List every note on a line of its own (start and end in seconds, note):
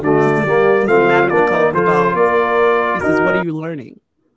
0.00 0.43 D3
0.00 0.46 A3
0.00 0.45 F#4
0.00 0.87 D5
0.45 0.86 G3
0.45 0.87 A#3
0.45 0.86 G4
0.86 1.29 A3
0.86 1.30 C4
0.86 1.50 F4
0.86 1.29 F5
1.29 1.73 A#3
1.29 1.51 D4
1.29 1.72 D5
1.51 1.73 D#4
1.51 1.73 A#4
1.73 2.13 F3
1.73 3.02 F4
1.73 2.16 A4
1.73 2.15 C5
2.13 2.99 A#3
2.13 2.99 A#4
2.13 3.00 D5
2.99 3.43 D#4
2.99 3.24 D#4
2.99 3.42 F#4
2.99 3.43 A#4
3.24 3.43 C#4